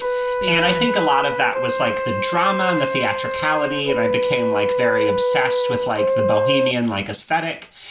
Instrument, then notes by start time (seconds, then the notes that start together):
horn
0.00 B4
1.53 C5
3.84 B4
5.95 C5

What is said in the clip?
Big and I think a lot of that was like the drama and the theatricality, and I became like very obsessed with like the bohemian like aesthetic,